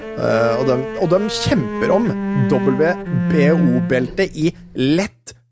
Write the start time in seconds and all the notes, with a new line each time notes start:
0.00 A3
1.01 A#3
1.53 G#3
2.05 G3
3.05 F3